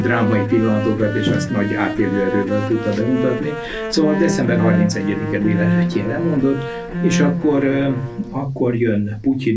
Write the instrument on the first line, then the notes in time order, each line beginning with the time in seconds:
cello
0.00 B3
0.49 C4
1.00 D4
1.48 D#4
2.00 B3
2.47 C4
2.71 A#3
2.98 A3
3.43 A#3
3.71 A3
3.94 G3
4.44 F3
4.91 D#3
5.44 F3
5.90 A#2
6.39 A#3
6.93 F3
7.39 A#2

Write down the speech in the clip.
drámai pillanatokat, és azt nagy átélő erővel tudta bemutatni. Szóval december 31-e délelőttjén lemondott, és akkor, akkor jön Putyin